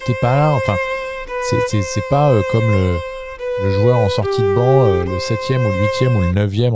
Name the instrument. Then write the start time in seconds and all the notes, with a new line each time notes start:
violin
0.00 C5
1.27 B4
1.69 C5
3.38 B4
4.22 G4
5.06 C5